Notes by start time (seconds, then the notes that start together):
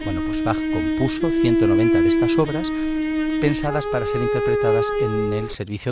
0.00 D#4
1.20 E4
2.45 D#4
3.67 G#4